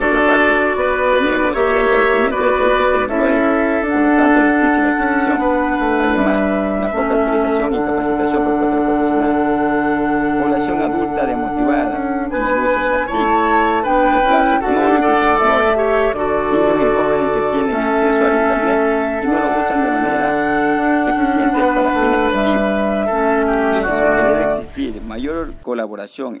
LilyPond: <<
  \new Staff \with { instrumentName = "flute" } { \time 4/4 \tempo 4 = 78 d''2 e''4 d''4 | e''4 fis''2. | e''2 fis''2~ | fis''1 |
gis''4 a''4 g''4 fis''4 | e''4 d''2 e''4~ | e''4 fis''2.~ | fis''4 e''2 d''4 | }
  \new Staff \with { instrumentName = "oboe" } { \time 4/4 a'4 b'4 cis''4 b'4 | a'2. b'4~ | b'4 a'2.~ | a'1 |
b'4 cis''4 b'4 a'8 d''8~ | d''8 cis''8 a'2.~ | a'1 | b'2 a'8 g'8 fis'4 | }
  \new Staff \with { instrumentName = "clarinet" } { \time 4/4 fis'2 g'4 fis'4 | e'4 d'2.~ | d'4 cis'4 d'2~ | d'1~ |
d'4 e'4 d'8 e'8 fis'16 g'16 a'8~ | a'8 g'8 fis'2 cis'4~ | cis'4 d'2.~ | d'2 cis'4 a4 | }
  \new Staff \with { instrumentName = "bassoon" } { \time 4/4 d'4 b4 ais4 b4 | cis'4 d'4. cis'8 b8 a8 | g4 a4 d2~ | d2. d'8 cis'8 |
b4 a4 b8 cis'8 d'4 | a4 d2 a4~ | a4 d'4 d4 d'8 cis'8 | b8 a8 g4 a4 d4 | }
>>